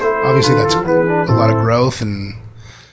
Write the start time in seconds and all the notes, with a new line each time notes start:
0.00 A3 E4 A4 C5
0.42 D3 F4 B4
0.63 E3 A4
0.75 F3
0.85 E3 B3 G#4 B4
1.07 D4
1.26 A2 C4 E4 A4